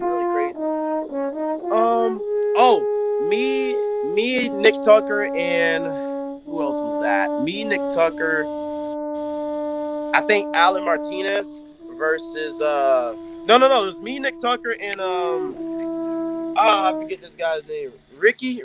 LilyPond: \new Staff \with { instrumentName = "horn" } { \time 4/4 \tempo 4 = 112 f'4 dis'4 cis'8 dis'8 f'8 fis'8 | gis'1 | cis'1 | d'2 cis'4 d'4~ |
d'1~ | d'2 e'2~ | e'1 | fis'4 e'2 dis'4 | }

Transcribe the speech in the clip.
really crazy. Um. Oh, me, me, Nick Tucker, and who else was that? Me, Nick Tucker. I think Alan Martinez versus uh no no no it was me Nick Tucker and um ah I forget this guy's name. Ricky